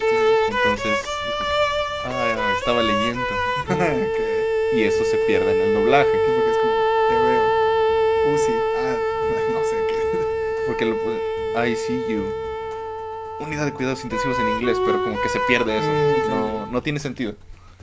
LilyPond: \new Staff \with { instrumentName = "violin" } { \time 4/4 \tempo 4 = 115 a'4 b'8 cis''8 d''2 | cis''8 b'8 cis''4 b'4 a'4~ | a'1~ | a'1~ |
a'1~ | a'1~ | a'2. b'4 | fis'4 b'4 a'2 | }